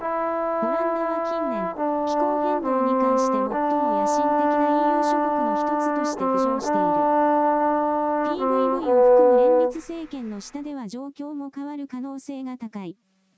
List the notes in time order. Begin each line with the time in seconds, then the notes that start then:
0.00 E4
1.75 D4
2.61 C4
3.51 D4
6.18 C4
6.63 D4
8.37 C4
8.84 B3